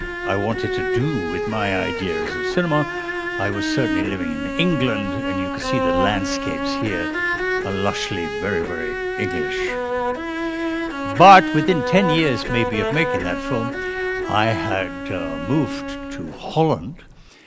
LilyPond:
\new Staff \with { instrumentName = "cello" } { \time 4/4 \tempo 4 = 118 f'4 fis'4 gis'4 ais'4 | gis'8 fis'8 f'2 dis'4 | cis'2. c'4 | cis'4. dis'8 f'8 fis'8 gis'4~ |
gis'4 fis'2 b4 | e'4. cis'8 dis'4 b4 | cis'8 b8 a8 b8 cis'4 fis'4 | e'4 cis'2. | }